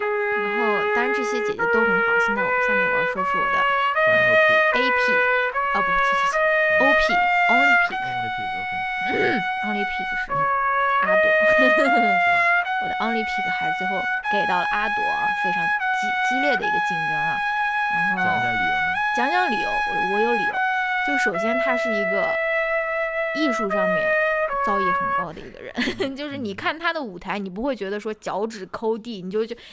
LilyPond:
\new Staff \with { instrumentName = "trumpet" } { \time 4/4 \tempo 4 = 76 gis'2 ais'4 b'4 | cis''4 dis''4 b'4 cis''4 | dis''4 f''4 fis''2~ | fis''4 cis''4 dis''4 f''4 |
fis''2 gis''2 | fis''4 gis''2 fis''4 | gis''2 fis''4 e''4~ | e''2 dis''4 cis''4 | }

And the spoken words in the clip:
然后当然这些姐姐都很好。现在我下面我要说出我的 final pick A P，哦不，错错错，O P only pick，only pick，OK，only pick 是 阿朵，是吧？我的 only pick 还是最后给到了阿朵，非常激激烈的一个竞争啊。然后讲讲理由呢？讲讲理由，我我有理由。就首先，他是一个艺术上面造诣很高的一个人。就是你看他的舞台，你不会觉得说脚趾抠地，你就觉